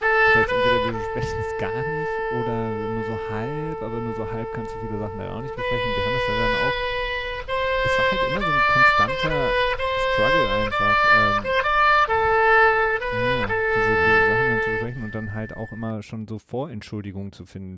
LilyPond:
\new Staff \with { instrumentName = "oboe" } { \time 4/4 \tempo 4 = 129 a'4 b'4 a'2~ | a'1~ | a'1 | b'1 |
c''2 d''4. c''8 | b'4 c''2 d''4~ | d''8 c''8 d''4 a'2 | b'4 a'2. | }